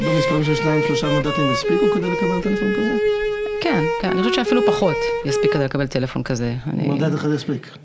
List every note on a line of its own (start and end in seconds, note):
0.00 0.40 C5
0.42 1.03 A#4
1.04 1.24 C5
1.24 1.63 C#5
1.63 2.02 G#4
2.02 2.42 A#4
2.43 3.63 G#4
3.63 4.03 A#4
4.05 4.44 F#4
4.44 4.83 G#4
4.83 5.23 A#4
5.26 5.67 G#4